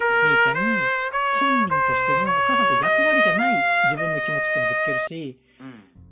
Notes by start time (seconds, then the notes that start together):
0.00 A#4
0.54 C5
1.12 C#5
1.70 C5
2.25 C#5
2.82 D#5
3.38 F5
3.96 D#5